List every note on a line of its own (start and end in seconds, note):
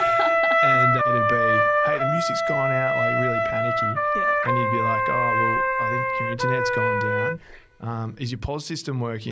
0.00 0.98 E5
0.98 1.97 D5
1.98 3.95 E5
3.95 4.44 D5
4.46 6.38 C5
6.38 7.36 B4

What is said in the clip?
and uh, it'd be, hey, the music's gone out, like really panicky. yeah. And you'd be like, oh, well, I think your internet's gone down. Um, is your POS system working?